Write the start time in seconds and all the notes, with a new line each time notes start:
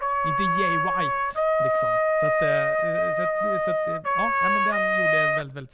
0.00 C#5
1.35 D#5
4.04 C#5
4.71 D#5